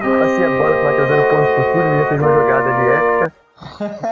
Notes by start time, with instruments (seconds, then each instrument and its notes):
0.00 tuba C4, trombone G4, horn C5, trumpet D#5
0.58 tuba A#3
1.10 tuba A3, trombone F#4
2.18 tuba A#3, trombone F4, horn A#4, trumpet D5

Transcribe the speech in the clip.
Passei a bola pro Matheusão no ponto tudo, ele já fez uma jogada ali épica.